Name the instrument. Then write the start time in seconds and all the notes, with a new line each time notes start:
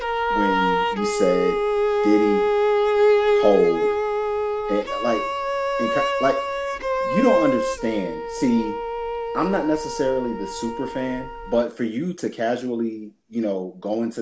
violin
0.00 A#4
0.96 G#4
4.86 C#5
6.81 C5
7.77 A#4